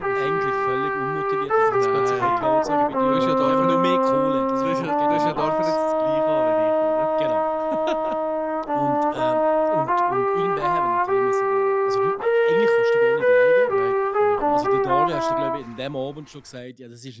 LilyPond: \new Staff \with { instrumentName = "trombone" } { \time 4/4 \tempo 4 = 123 g'2. a'8 g'8~ | g'8 f'8 dis'8 d'8 c'2~ | c'2 d'4 dis'4~ | dis'1~ |
dis'4.~ dis'16 d'4 dis'4~ dis'16~ | dis'16 f'8 g'4 f'4 g'4~ g'16~ | g'4 ais'2 b'4 | g'4 gis'8 d'8 g'8 f'8 e'4 | }